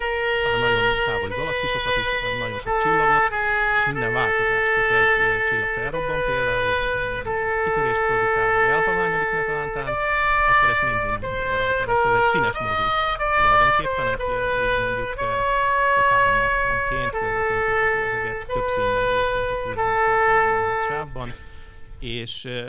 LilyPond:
\new Staff \with { instrumentName = "oboe" } { \time 4/4 \tempo 4 = 91 ais'2 b'2 | a'4 gis'4 a'2~ | a'4 b'2 a'4~ | a'2. d''4~ |
d''4 c''4 ais'4 dis''4 | d''4 c''8 b'4. cis''4~ | cis''2 a'2 | b'2 a'2 | }